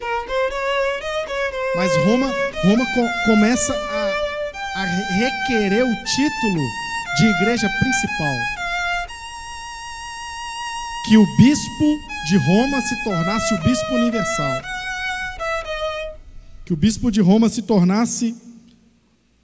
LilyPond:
\new Staff \with { instrumentName = "violin" } { \time 4/4 \tempo 4 = 119 ais'8 c''8 cis''4 dis''8 cis''8 c''4~ | c''8 cis''8 dis''8 g''8 f''4 d''4~ | d''4 g''2. | a''4 ais''4 f''4 g''4 |
gis''4 f''4 ais''2~ | ais''1 | gis''2 e''4 dis''4 | e''4 fis''4. e''8 dis''4 | }